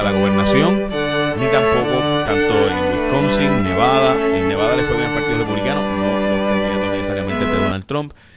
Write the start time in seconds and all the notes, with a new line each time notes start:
0.00 G3 G4 B4 D5
0.89 D3 A4 D5 F#5
1.36 A3 C#5 E5
1.80 D3 D5 F#5
2.26 D4 A4
2.50 C#4
2.70 B3 B4
2.94 A3
3.19 G3 E5
3.64 A3 C#4 A4
4.55 D3 D4 F#5
5.46 G3 B4 D5
7.27 G#3 B3 E5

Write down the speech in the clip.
a la gobernación, ni tampoco tanto en Wisconsin, Nevada. En Nevada le fue bien al Partido Republicano, no los candidatos necesariamente de Donald Trump.